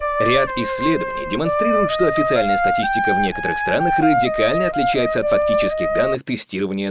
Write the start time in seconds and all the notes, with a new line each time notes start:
0.00 D5
0.46 C5
1.43 D5
1.88 D#5
2.35 F5
2.82 G5
3.30 G#5
3.78 G5
4.01 F5
4.24 D#5
4.72 F5
4.95 D#5
5.21 D5
5.68 D#5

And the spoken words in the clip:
Ряд исследований демонстрируют, что официальная статистика в некоторых странах радикально отличается от фактических данных тестирования